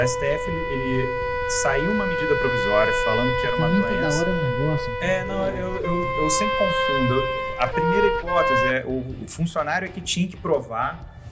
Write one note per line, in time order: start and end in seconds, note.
0.00 5.81 B4
5.83 7.72 C5
7.72 8.21 A#4
8.27 8.72 C5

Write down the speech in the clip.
O STF, ele, ele saiu uma medida provisória falando que era uma Também doença. toda hora é um negócio. É, não, eu, eu, eu sempre confundo. A primeira hipótese é o o funcionário é que tinha que provar